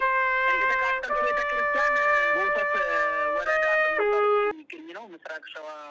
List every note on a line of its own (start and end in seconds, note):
0.00 1.05 C5
1.08 3.45 D5
3.45 3.98 D#5
3.98 4.51 G#4